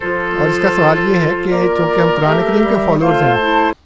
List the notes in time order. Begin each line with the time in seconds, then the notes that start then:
0.00 F3 F4 A4 C5
1.48 A#3 A#4 D5
2.22 A3 G4 E5
2.62 G3
3.00 A3 F4 C5 F5
3.34 A5
3.40 E4